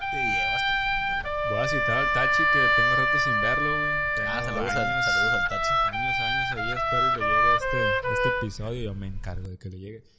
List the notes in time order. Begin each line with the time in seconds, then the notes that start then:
0.00 G5
1.24 D5
4.66 F5
5.49 E5
5.92 G5
6.56 F5
6.75 E5
7.19 D5
7.60 C5
8.03 B4